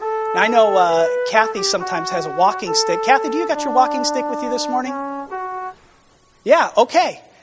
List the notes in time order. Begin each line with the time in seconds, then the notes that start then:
0.00 A4
0.88 B4
1.33 A4
1.56 G4
1.80 F#4
2.66 A4
3.52 D4
4.84 C#4
5.30 F#4